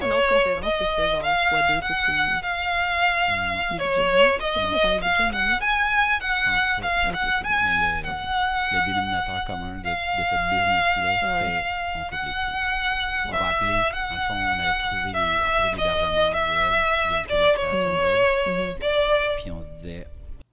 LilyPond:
\new Staff \with { instrumentName = "violin" } { \time 4/4 \tempo 4 = 99 cis''4 dis''4 f''4 fis''4 | f''2~ f''16 cis''4 dis''8.~ | dis''16 f''8 fis''8 gis''4 fis''4 f''8 fis''16~ | fis''16 gis''4 fis''2~ fis''8.~ |
fis''16 f''2.~ f''8. | fis''2 e''4 fis''4~ | fis''4 e''4 dis''4 e''4~ | e''8 d''8 cis''2 d''4 | }